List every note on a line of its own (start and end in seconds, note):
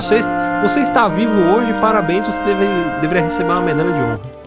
0.00 1.03 F3
0.00 1.05 D4
0.00 1.07 F4
0.00 1.05 F5
1.04 2.08 G3
1.04 3.12 D#4
1.04 2.10 A#4
1.04 1.56 D#5
1.56 4.15 F5
2.09 3.12 G#3
2.09 3.15 C5
3.12 4.16 A#3
3.12 4.17 D4
3.12 3.65 A#4
3.65 4.17 F4